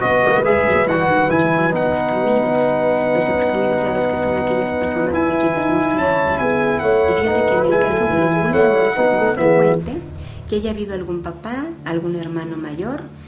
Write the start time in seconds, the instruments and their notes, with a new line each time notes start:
0.00 tuba B3, trombone F#4, horn B4, trumpet D#5
0.26 tuba A#3
0.42 tuba G#3, trombone G#4, trumpet E5
0.67 tuba F#3
0.85 tuba E3, trombone F#4, trumpet F#5
1.06 tuba D#3
1.29 tuba E3, trombone E4, trumpet G#5
1.71 tuba B3, trombone D#4, trumpet F#5
5.12 trombone E4, tuba E4, trumpet G#5
5.56 tuba D#4
5.97 tuba C#4, horn C#5, trumpet A5
6.38 tuba B3, horn G#4, trumpet G#5
6.79 tuba A3, horn C#5, trumpet F#5
7.25 trombone D#4, horn B4
7.67 tuba G#3, trombone E4, trumpet G#5
7.87 tuba F#3, horn A4
8.09 tuba E3, horn B4
8.33 horn G#4
8.51 tuba A3, horn C#5, trumpet F#5
8.95 tuba B3, trombone D#4, horn B4
9.17 horn A4
9.36 tuba E3, trombone B3, horn G#4, trumpet E5